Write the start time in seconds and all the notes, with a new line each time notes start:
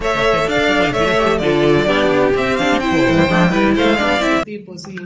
0.00 A3 A4 C#5 E5
0.47 D4 D5 F5
0.92 A3 C#5 E5
1.17 G4
1.37 D3 F4 A4 D5
1.86 B3 D4 G4
2.34 C4 E5
2.56 D4 F5
2.79 E4 C5 G5
3.08 E3
3.29 F3 D4
3.50 G3 E4 B4
3.74 A3 C5 F5
3.95 B3 D4 D5
4.19 C4 E4 E5